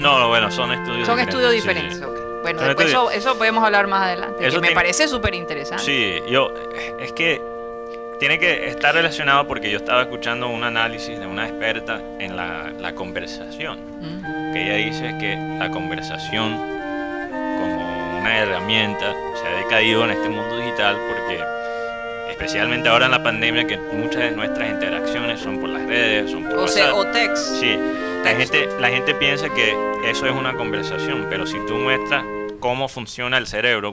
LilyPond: <<
  \new Staff \with { instrumentName = "trumpet" } { \time 4/4 \tempo 4 = 59 c''2 d''2~ | d''1~ | d''8. f''2.~ f''16~ | f''2 g''2~ |
g''4 a''4 ais''2~ | ais''4 f''4 g''2~ | g''2 f''4 dis''4 | d''4 c''4 ais'4 c''4 | }
  \new Staff \with { instrumentName = "horn" } { \time 4/4 a'2 ais'2~ | ais'1~ | ais'1~ | ais'1~ |
ais'4 dis''2 d''8 c''8 | d''2 dis''4 ais'4 | d''4 g'4 c''8 d''8 g'8 a'8 | b'4 dis'8 f'8 g'4 gis'4 | }
  \new Staff \with { instrumentName = "cello" } { \time 4/4 f'1~ | f'1~ | f'16 d'2.~ d'8.~ | d'2 dis'2 |
g'8 f'8 dis'8 f'8 g'4 f'8 dis'8 | f'4 ais'2 dis'4 | d'4 dis'4. d'8 dis'8 f'8 | g'4 c'8 cis'8 dis'2 | }
  \new Staff \with { instrumentName = "tuba" } { \time 4/4 f2 ais2~ | ais1~ | ais1~ | ais2 dis2 |
dis'8 d'8 c'4 ais2~ | ais2 dis4 dis'8 d'8 | c'8 b8 c'4 a8 b8 c'4 | g4 gis4 dis4 gis4 | }
>>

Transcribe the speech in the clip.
No, no, bueno, son estudios Son diferentes. estudios diferentes, sí. Bueno, Son después eso, podemos hablar más adelante, Eso que me parece súper interesante. Sí, yo, es que tiene que estar relacionado porque yo estaba escuchando un análisis de una experta en la, la conversación. Mm. que ella dice que la conversación como una herramienta se ha decaído en este mundo digital porque especialmente ahora en la pandemia que muchas de nuestras interacciones son por las redes, son por O, WhatsApp. sea, o text. Sí, la gente, la gente piensa que eso es una conversación, pero si tú muestras cómo funciona el cerebro